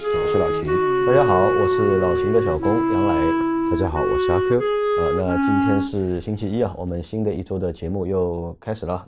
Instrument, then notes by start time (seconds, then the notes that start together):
clarinet
0.00 G#4
0.64 F#4
2.58 E4
3.92 F#4
4.57 G#4
5.24 C#4